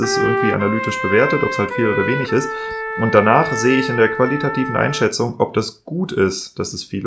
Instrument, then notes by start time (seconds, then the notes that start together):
trumpet
0.02 G4
0.58 C5
1.70 B4
2.27 A4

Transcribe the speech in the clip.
ist irgendwie analytisch bewertet, ob es halt viel oder wenig ist, und danach sehe ich in der qualitativen Einschätzung, ob das gut ist, dass es viel